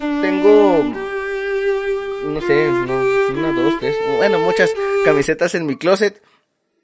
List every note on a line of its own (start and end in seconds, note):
0.00 0.93 D4
0.93 2.36 G4
2.40 2.87 F4
2.87 3.34 G4
3.34 3.81 E4
3.81 4.75 A4
4.75 5.23 G4